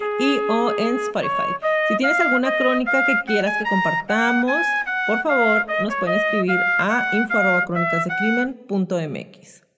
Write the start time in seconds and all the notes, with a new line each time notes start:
0.00 G#4
1.21 C#5
1.62 D#5
2.02 F5
2.43 D#5
2.85 F5
3.26 F#5
3.45 G#5
3.64 A#5
4.08 F#5
4.46 G#5
4.85 F#5
5.28 F5
5.67 D#5
5.88 C#5
6.06 D#5
6.47 F5
6.88 F#5
7.29 F5
7.74 E5
8.08 F#5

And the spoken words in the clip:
y o en Spotify. Si tienes alguna crónica que quieras que compartamos, por favor, nos pueden escribir a info@crónicasdecrimen.mx.